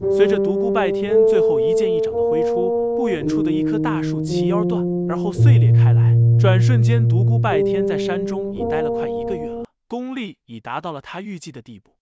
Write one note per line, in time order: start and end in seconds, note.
0.00 1.07 G3
1.07 2.11 A3
2.11 3.19 A#3
3.21 4.28 D#3
4.28 5.35 F3
5.37 7.48 A#2
7.48 8.55 G3
8.59 9.65 A#3